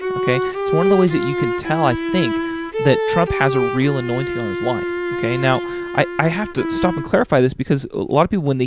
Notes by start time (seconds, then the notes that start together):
0.00 F#4
0.53 G4
1.09 F4
1.63 E4
2.73 A4
3.26 G4
3.82 F4
6.56 E4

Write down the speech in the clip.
okay? So one of the ways that you can tell i think that Trump has a real anointing on his life. Okay, now I, I have to stop and clarify this because a lot of people when they